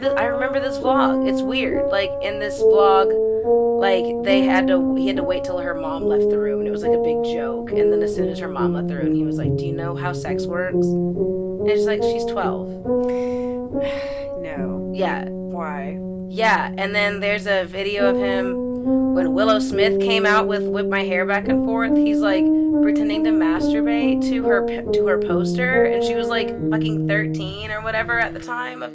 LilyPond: \new Staff \with { instrumentName = "tuba" } { \time 4/4 \tempo 4 = 70 cis'4 c'4 cis'4 a4 | ais4 c'4 cis'4 gis4 | ais4 gis8 fis8 f8 dis8 cis4 | fis8 f8 fis8 gis8 ais8 fis8 b4 |
cis'4 fis2.~ | fis4 b4 c'4 g4~ | g4 c'8 d'8 dis'8 d'8 dis'8 d'8 | c'8 ais8 gis8 f8 ais4 dis4 | }